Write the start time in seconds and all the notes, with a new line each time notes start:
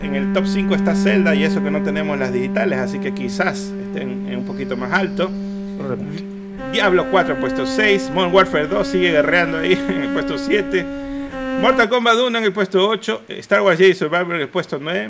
0.00 G3
6.57 C4
8.67 C#4
11.31 C4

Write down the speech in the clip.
en el top 5 está Zelda y eso que no tenemos las digitales, así que quizás estén en un poquito más alto. Diablo 4 en puesto 6, Modern Warfare 2 sigue guerreando ahí en el puesto 7, Mortal Kombat 1 en el puesto 8, Star Wars Jedi Survivor en el puesto 9,